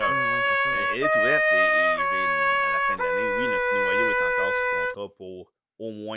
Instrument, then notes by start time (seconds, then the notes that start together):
trumpet
0.00 C#5
1.01 D#5
1.97 C#5
2.98 B4